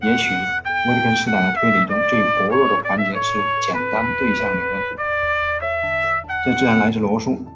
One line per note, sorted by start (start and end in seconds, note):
0.01 0.63 F#5
0.64 1.26 G5
1.26 1.55 F#5
1.55 1.87 E5
1.88 2.50 D5
2.50 2.81 C#5
2.84 2.97 D5
2.97 3.13 E5
3.13 3.73 C#5
3.73 4.97 B4
4.97 5.60 D5
5.61 6.23 E5
6.28 6.89 F#5